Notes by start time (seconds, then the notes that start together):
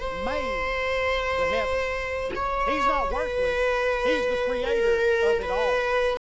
0.00 C5
2.35 C#5
3.11 B4
4.65 A#4
5.42 B4